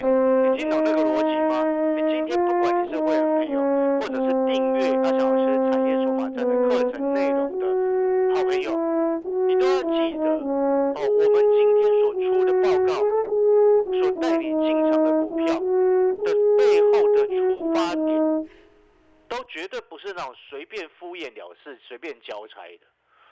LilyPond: \new Staff \with { instrumentName = "horn" } { \time 4/4 \tempo 4 = 104 c'4 dis'2. | f'4 dis'4 cis'4 c'4~ | c'2. b4 | cis'4 fis'2 e'4 |
fis'4 e'8 dis'8 cis'4 gis'4~ | gis'4 fis'4. gis'16 a'16 gis'4 | fis'8 e'8 dis'4. e'8 fis'4 | gis'2 fis'8 e'8 dis'4 | }